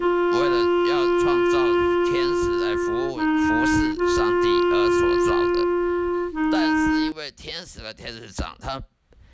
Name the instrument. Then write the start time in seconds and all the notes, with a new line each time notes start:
clarinet
0.00 F4
3.14 D#4
3.95 F4
6.32 D#4